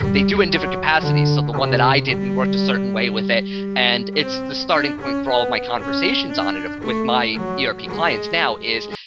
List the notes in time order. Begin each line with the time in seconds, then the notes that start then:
0.01 G3
0.53 F#3
1.03 D3
1.56 C3
2.10 G3
4.19 C4
4.72 D4
5.01 C#4
5.26 B3
5.81 C#4
6.29 D4
6.83 A3
7.37 F#3
7.91 G#3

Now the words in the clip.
They do it in different capacities. So the one that i did we worked a certain way with it and it's the starting point for all of my conversations on it with my erp clients now is